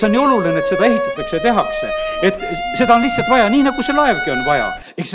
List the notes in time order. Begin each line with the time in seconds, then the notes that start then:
0.00 C#5
1.16 D#5
2.38 F5
3.58 F#5